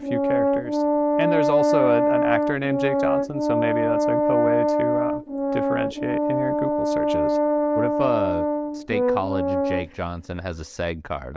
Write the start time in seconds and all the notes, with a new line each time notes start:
0.00 C#4
0.61 D4
2.62 C#4
3.28 D4
5.27 C#4
5.95 D4
8.89 B3
9.20 C#4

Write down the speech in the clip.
few characters. And there's also a, an actor named Jake Johnson, so maybe that's a, a way to uh, differentiate in your Google searches. What if uh State College Jake Johnson has a SAG card?